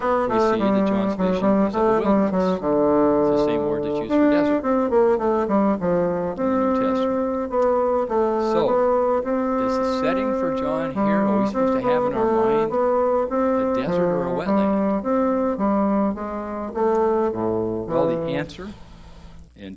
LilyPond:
\new Staff \with { instrumentName = "bassoon" } { \time 4/4 \tempo 4 = 104 b8 a8 g4 fis8 g8 a8 g8 | fis8 d2~ d8 d'4 | c'8 ais8 a8 g8 f4 c'4~ | c'4 b4 a4 b4 |
c'2. g4 | c'8 b8 a4 b4 c'4 | f4 g4 c'4 g4 | gis4 a4 a,4 e4 | }